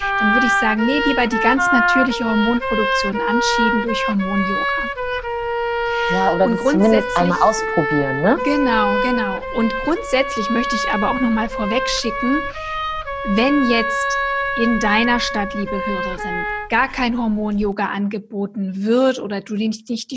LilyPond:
\new Staff \with { instrumentName = "oboe" } { \time 4/4 \tempo 4 = 115 g'4. ais'4 a'8 f'4 | ais'4 c''4 ais'4. c''8 | cis''4. b'8 ais'2~ | ais'4 b'4 a'2 |
b'2 c''4 cis''4~ | cis''2 c''4 cis''4 | dis''4 cis''2.~ | cis''2 c''4 gis'4 | }